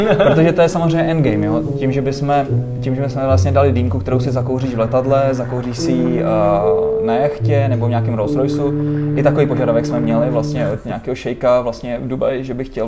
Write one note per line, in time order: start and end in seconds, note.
0.02 0.41 G#3
0.41 0.80 F#3
0.80 1.21 E3
1.23 1.64 D#3
1.64 2.47 C#3
2.49 3.27 B2
3.27 4.09 F#2
4.11 5.75 B2
5.78 6.59 E3
6.59 7.39 A3
7.39 8.21 A2
8.23 10.69 D3